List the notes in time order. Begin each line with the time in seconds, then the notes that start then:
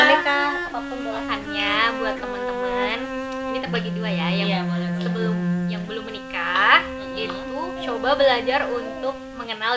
0.00 F4
0.70 C#4
1.44 D4
1.80 C4
2.19 B3
2.90 C4
3.65 F3
5.86 C4